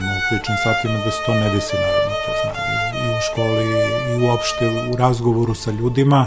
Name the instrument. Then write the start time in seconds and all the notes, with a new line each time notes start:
violin
0.00 F#5
0.45 F5
0.84 D#5
1.69 D5
2.09 D#5
2.54 F5
2.92 D#5
3.36 D5
4.18 D#5